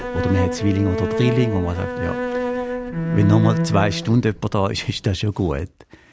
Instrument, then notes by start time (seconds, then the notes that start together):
cello
0.00 B3
0.57 A3
1.74 B3
2.91 E3